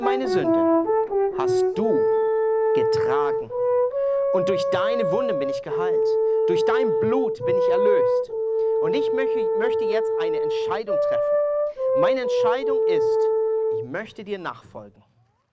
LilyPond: \new Staff \with { instrumentName = "horn" } { \time 4/4 \tempo 4 = 138 g'8 fis'8 e'4 a'8 g'8 fis'4 | a'1 | b'4 cis''2.~ | cis''4 a'2.~ |
a'4 b'2 a'4~ | a'1~ | a'4 d''2 c''4 | b'4 a'2. | }